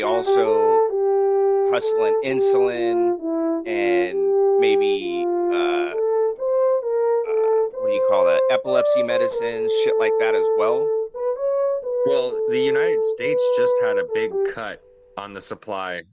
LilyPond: \new Staff \with { instrumentName = "horn" } { \time 4/4 \tempo 4 = 132 fis'8 g'8 a'4 g'2 | a'4 g'4 f'4 e'4 | f'4 g'2 f'4~ | f'4 a'4 c''4 ais'4 |
a'4 c''2 d''4 | c''8 ais'8 a'2.~ | a'8 b'8 cis''4 b'4 a'4~ | a'4 b'2 a'8 g'8 | }